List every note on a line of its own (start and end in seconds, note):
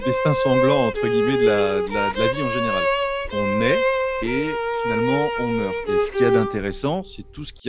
0.00 0.94 C5
0.94 1.87 G#4
1.90 2.13 A#4
2.15 2.34 C5
2.34 3.27 C#5
3.30 4.24 C5
4.25 5.85 A#4
5.85 6.08 G#4
6.13 6.60 G4